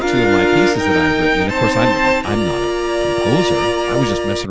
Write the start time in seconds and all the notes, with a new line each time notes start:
0.00 D4 F4 A#4 F5
0.75 D#4 G5
1.48 C4 C5 A5
2.23 A#3 F4 D5 A#5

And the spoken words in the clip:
two of my pieces that I had written, and of course I'm like I'm not a composer. I was just messing